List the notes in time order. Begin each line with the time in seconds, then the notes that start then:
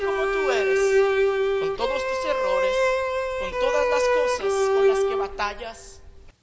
0.00 G4
1.78 C5
3.51 B4
4.40 G4